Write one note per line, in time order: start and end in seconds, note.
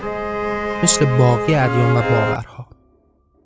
0.00 1.59 G#3
0.00 1.59 G#4
0.00 1.58 C5
0.00 1.60 D#5
1.58 1.98 C#4
1.58 1.99 F4
1.58 2.36 G#4
1.58 2.36 F5
1.99 2.36 C4
1.99 2.36 D#4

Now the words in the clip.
مثل باقی ادیان و باورها.